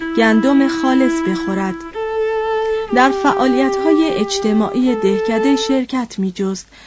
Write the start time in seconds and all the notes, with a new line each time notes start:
0.00 E4
1.93 A4
2.88 G4
4.85 A4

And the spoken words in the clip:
گندم خالص بخورد. در فعالیت های اجتماعی دهکده شرکت می جست،